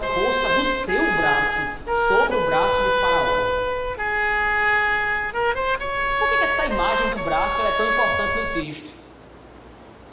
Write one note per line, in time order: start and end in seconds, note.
0.01 0.87 C5
0.87 1.78 G#4
1.86 2.30 A#4
2.30 3.97 B4
3.97 5.33 G#4
5.33 5.54 A#4
5.54 5.77 C5
5.79 6.70 C#5
6.70 7.15 C5
7.16 8.63 C#5